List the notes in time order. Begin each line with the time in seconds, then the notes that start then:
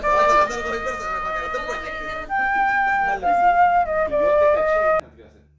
0.02 D5
0.45 D#5
2.28 G5
3.21 F5
3.85 D#5
4.10 D5
4.55 D#5